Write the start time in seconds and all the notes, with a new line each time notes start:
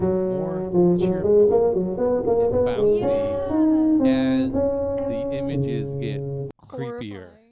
0.00 F#3
0.73 F3
1.00 F#3
1.22 G#3
1.50 A#3
1.74 F#3
1.97 B3
2.26 A#3
2.52 B3
2.76 G#3
3.01 C#4
3.49 D#4
3.99 C4
4.52 C#4
5.50 C#3